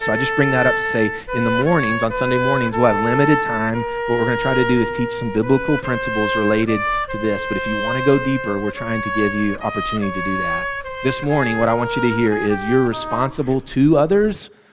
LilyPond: \new Staff \with { instrumentName = "oboe" } { \time 4/4 \tempo 4 = 144 a'2. b'4 | cis''4 b'4. a'4.~ | a'4 ais'2.~ | ais'4 b'4 c''2 |
d''4 c''2.~ | c''4 cis''2 dis''4 | cis''2 c''4 gis'4 | ais'4. gis'8 g'4 dis'4 | }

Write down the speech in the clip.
So I just bring that up to say in the mornings, on Sunday mornings, we'll have limited time. What we're going to try to do is teach some biblical principles related to this. But if you want to go deeper, we're trying to give you opportunity to do that. This morning, what I want you to hear is you're responsible to others,